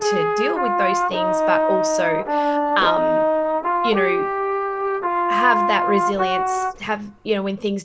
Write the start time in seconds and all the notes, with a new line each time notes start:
0.00 G#4
0.56 F4
1.12 D#4
2.25 D4
2.83 D#4
3.63 F4
3.94 G4
5.02 F4
6.18 F#4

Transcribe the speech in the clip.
to deal with those things, but also, um, you know, have that resilience, have, you know, when things